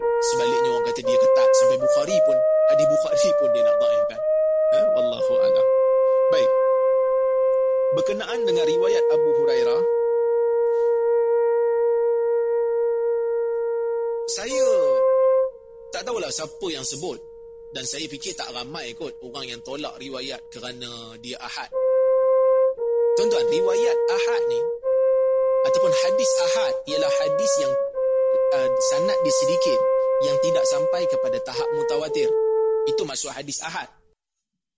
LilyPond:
\new Staff \with { instrumentName = "horn" } { \time 4/4 \tempo 4 = 58 ais'4 c''8. d''16 dis''4 d''4 | dis''4 c''2. | ais'1~ | ais'2 c''4 ais'4~ |
ais'1~ | ais'4 c''4 ais'2 | c''2 cis''4 c''4~ | c''2~ c''8 ais'8 a'4 | }